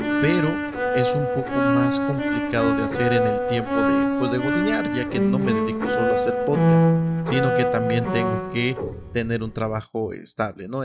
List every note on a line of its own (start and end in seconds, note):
0.00 0.73 D4
0.74 1.47 B3
1.48 2.18 C#4
2.18 2.54 D4
2.55 2.92 C#4
2.93 3.65 B3
3.65 4.37 C#4
4.37 5.11 D4
5.13 5.45 G3
5.45 5.82 A3
5.85 6.54 B3
6.54 7.27 E3
7.31 8.05 B3
8.05 8.78 F#3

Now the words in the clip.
pero es un poco más complicado de hacer en el tiempo de, pues de godinear, ya que no me dedico solo a hacer podcast, sino que también tengo que tener un trabajo estable, ¿no?